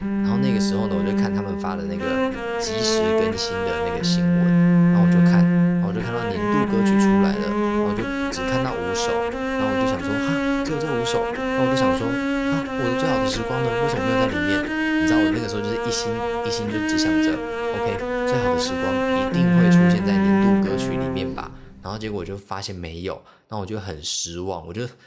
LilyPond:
\new Staff \with { instrumentName = "cello" } { \time 4/4 \tempo 4 = 90 g2. c'8 ais8 | a4 ais4 f2~ | f4 ais8 gis8 g4 gis4 | cis'8 c'8 ais4 c'4 cis'4 |
ais4 c'4 cis'4 c'4 | ais4 c'8 d'8 dis'4 ais4~ | ais4 dis'4 ais4 b4 | c'4 f4 g4 c4 | }